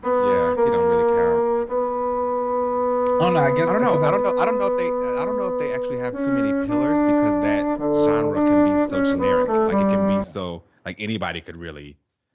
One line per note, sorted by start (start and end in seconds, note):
0.03 0.56 B3
0.56 1.67 A#3
1.67 6.12 B3
6.12 6.67 C#4
6.67 7.78 D4
7.78 8.33 D3
8.33 8.88 D4
8.89 9.17 C#4
9.18 9.46 B3
9.46 9.70 A3
9.70 10.24 G3